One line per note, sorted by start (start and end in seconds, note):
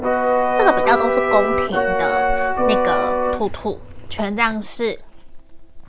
0.00 1.69 B3
0.00 0.84 F#4
0.00 1.71 B4
0.00 0.86 D#5
0.84 1.68 G4
0.84 1.70 E5
1.71 2.55 A#3
1.71 3.43 F#4
1.71 2.55 C#5
1.71 2.56 F#5
2.56 3.41 B3
2.56 3.42 B4
2.56 3.40 D5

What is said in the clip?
这个比较都是宫廷的那个兔兔，权杖四、